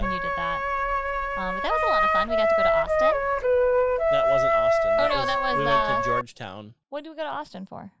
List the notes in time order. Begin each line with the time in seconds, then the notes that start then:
0.01 C#5
1.68 D#5
2.28 E5
2.86 D#5
3.12 C#5
3.42 B4
3.98 E5
5.09 C#5